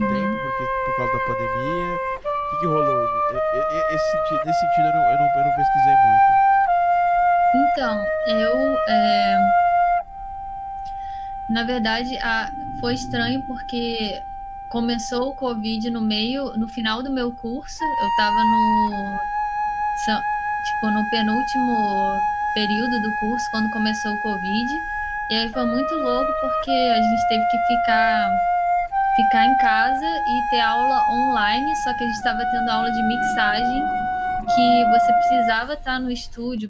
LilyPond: \new Staff \with { instrumentName = "flute" } { \time 4/4 \tempo 4 = 54 c''2 d''4 dis''4 | f''4 g''4 f''4 dis''4 | f''4 g''2.~ | g''1 |
ais''4 gis''2.~ | gis''2. dis''4 | f''2 g''4 gis''4~ | gis''4 fis''2 f''4 | }